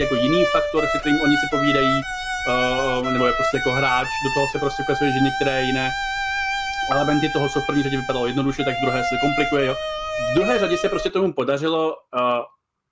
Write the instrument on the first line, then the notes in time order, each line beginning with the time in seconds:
violin
0.00 D5
0.76 E5
1.02 F#5
1.51 E5
2.01 F#5
3.03 E5
3.53 F#5
4.03 A5
4.53 G5
8.57 F5
9.58 D#5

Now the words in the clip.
jako jiný faktor, se kterým oni si povídají, uh, nebo je prostě jako hráč, do toho se prostě ukazuje, že některé jiné elementy toho, co v první řadě vypadalo jednoduše, tak v druhé se komplikuje. Jo. V druhé řadě se prostě tomu podařilo uh,